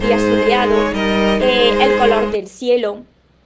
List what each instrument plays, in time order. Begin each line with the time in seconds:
0.00 cello G#2, viola D#4, violin G#4 C5
0.45 cello G#3
0.73 violin C#5
0.93 cello G3, violin A#4 D#5
1.40 cello G#3, violin G#4 C5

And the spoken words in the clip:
día soleado, eh, el color del cielo,